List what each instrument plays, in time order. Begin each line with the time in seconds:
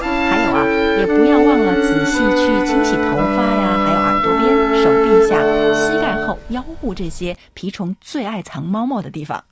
0.00 bassoon C#4, clarinet E4, viola F5, oboe A5
0.52 viola A4, oboe G5
1.06 bassoon D4, clarinet D4, oboe F#5
1.61 bassoon C#4
2.12 bassoon B3, viola B4
2.66 bassoon A3
3.15 bassoon G3, oboe E5
4.22 bassoon A3, clarinet C#4, viola A4
5.26 bassoon D3, clarinet A3, oboe F#5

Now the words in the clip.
还有啊，也不要忘了仔细去清洗头发呀，还有耳朵边、手臂下、膝盖后、腰部这些蜱虫最爱藏猫猫的地方。